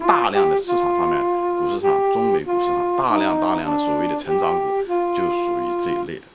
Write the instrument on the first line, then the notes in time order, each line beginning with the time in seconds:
saxophone
0.00 F4
0.32 G4
0.63 F4
1.79 G4
2.43 F4
3.07 D#4
3.62 D4
4.24 G4
4.84 F4